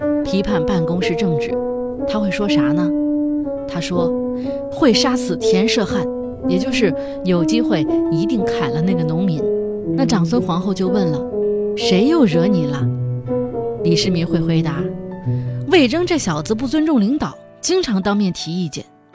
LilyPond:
\new Staff \with { instrumentName = "tuba" } { \time 4/4 \tempo 4 = 122 d'8 cis'8 b4 ais4 b4 | cis'4 d'2 cis'4 | b4 cis'4 b4 a4 | b4 c'4 cis'4 dis'4 |
e'4 ais4 b4 gis4 | e4 fis4 b4 gis4 | ais4 b4 b,4 b8 ais8 | gis8 fis8 e4 fis4 b,4 | }